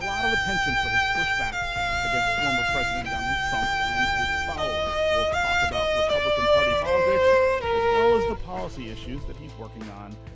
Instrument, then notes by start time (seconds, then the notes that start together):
violin
0.00 G5
1.52 F5
3.05 G5
4.57 D#5
5.33 F5
5.71 D#5
6.08 D5
6.85 C5
7.60 A#4